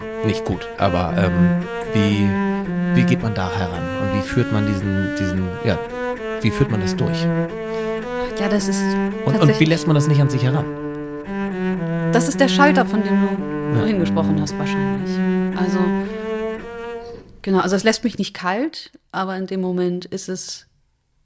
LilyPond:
\new Staff \with { instrumentName = "cello" } { \time 4/4 \tempo 4 = 112 a4 ais8 c'8 f4 ais8 a8 | g4 f4 ais4 c'4 | cis'4 d'4 ais4 b8 a8 | gis8 fis8 e4 a4 b8 a8 |
g4 a4 d2~ | d4 g8 fis8 e4 fis4 | g4 d4 g,4 g4 | fis4 g4 a4 ais4 | }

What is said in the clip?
nicht gut, aber ähm, wie, wie geht man da heran und wie führt man diesen, diesen, ja, wie führt man das durch? Ja, das ist. Und, und wie lässt man das nicht an sich heran? Das ist der Schalter, von dem du ja. vorhin gesprochen hast, wahrscheinlich. Also, genau, also es lässt mich nicht kalt, aber in dem Moment ist es